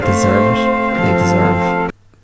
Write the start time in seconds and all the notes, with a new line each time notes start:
0.00 A3 C4 C5 F5
0.96 F3 A4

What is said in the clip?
deserve it? They deserve